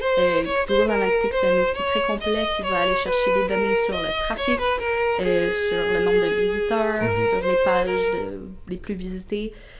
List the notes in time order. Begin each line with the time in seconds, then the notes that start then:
0.00 C5
0.44 C#5
0.68 C5
0.88 A#4
1.31 C5
1.74 C#5
2.20 D#5
2.63 C#5
3.05 B4
3.48 A#4
3.91 D#5
4.37 C#5
4.58 B4
4.78 A#4
5.23 G#4
7.00 A#4
7.41 C5
7.85 A#4